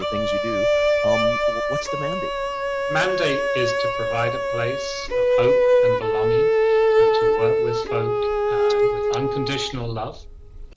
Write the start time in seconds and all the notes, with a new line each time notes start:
0.00 D5
1.85 C#5
5.10 B4
6.00 A4
7.87 G#4